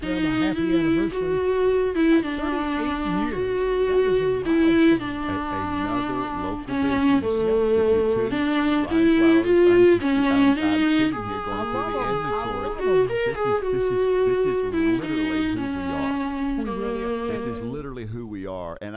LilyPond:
\new Staff \with { instrumentName = "viola" } { \time 4/4 \tempo 4 = 108 dis'4 e'4 fis'4. e'8 | d'2 fis'2 | e'4 d'2. | cis'4 a2 d'4 |
e'4 f'4 cis'4 dis'4 | gis'2. fis'8 ais'8 | gis'8 fis'2 e'8 dis'4 | cis'2 ais2 | }